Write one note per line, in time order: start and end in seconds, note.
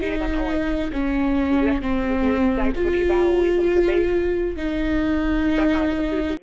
0.00 0.91 D#4
0.92 1.81 C#4
1.81 2.72 C4
2.75 4.56 F4
4.56 6.37 D#4